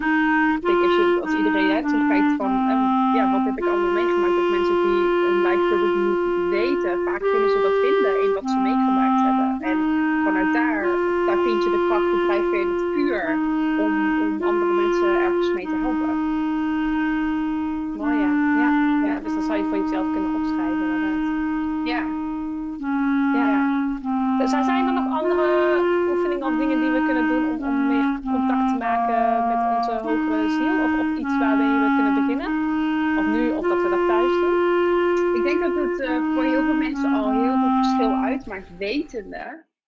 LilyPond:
\new Staff \with { instrumentName = "clarinet" } { \time 4/4 \tempo 4 = 50 dis'8 f'8 dis'8 d'8 c'4 f'4~ | f'2 g'4 c'4 | dis'4 f'2 dis'4 | f'4 dis'2 d'4 |
dis'2. cis'4 | c'4 f'4 dis'4 cis'8 c'8 | ais4 dis'4 cis'4 dis'4 | f'2 dis'8. cis'16 c'4 | }